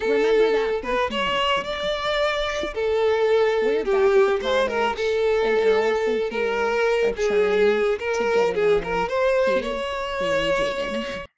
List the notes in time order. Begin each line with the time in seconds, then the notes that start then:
0.00 A4
0.83 B4
1.11 C#5
1.64 D5
2.74 A4
3.84 G4
4.41 C5
4.68 A#4
4.96 A4
6.30 A#4
7.16 G#4
7.99 A#4
8.54 G#4
8.83 A#4
9.09 C5
9.62 C#5